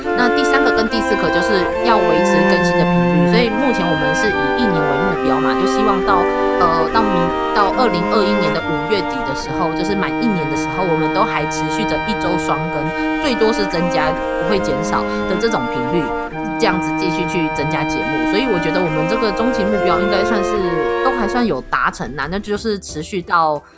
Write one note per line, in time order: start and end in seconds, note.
0.00 0.87 D4
0.00 0.86 F4
0.00 0.88 A4
0.00 0.90 F5
0.87 1.29 C4
0.87 1.73 E4
0.87 4.30 C5
0.87 1.74 G5
1.29 1.72 A#3
1.72 2.15 A3
1.72 3.46 F4
1.72 3.45 A5
2.17 2.58 G3
2.58 3.43 F3
3.44 4.27 C4
3.44 4.29 D#4
3.44 4.74 G5
4.27 5.13 B3
4.27 5.15 D4
4.27 7.70 G4
4.74 5.15 F5
5.15 6.01 C4
5.15 6.03 C4
5.15 6.00 D#5
6.02 6.88 B3
6.02 6.88 D4
6.02 6.89 D5
6.88 7.30 C4
6.88 8.58 D#4
6.88 7.71 D#5
7.30 7.73 A#3
7.70 8.57 G#3
7.70 8.56 C5
7.70 9.42 F5
8.57 9.43 A#3
8.57 9.44 D4
8.57 13.71 A#4
9.44 12.86 D#3
9.44 15.44 D#4
9.44 14.58 G5
12.86 13.29 D#4
13.29 13.72 D4
13.73 14.16 C4
13.73 15.44 C5
14.17 14.58 A#3
14.58 15.44 G#3
14.58 16.30 F5
15.44 16.30 A#3
15.44 16.29 D4
15.44 18.86 A#4
16.29 18.01 D#3
16.29 19.72 D#4
16.29 19.71 G5
18.01 18.44 D#4
18.44 18.87 D4
18.86 19.29 C4
18.86 20.58 C5
19.29 19.72 A#3
19.71 20.59 A3
19.71 21.45 F4
19.71 20.36 F5
20.36 20.57 D#5
20.58 21.45 A#3
20.58 21.44 A#4
20.58 21.48 C#5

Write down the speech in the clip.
那第三个跟第四个就是要维持更新的频率，所以目前我们是以一年为目标嘛，就希望到呃到明到二零二一年的五月底的时候，就是满一年的时候，我们都还持续着一周双更，最多是增加，不会减少的这种频率，这样子继续去增加节目。所以我觉得我们这个中期目标应该算是都还算有有达成啦，那就是持续到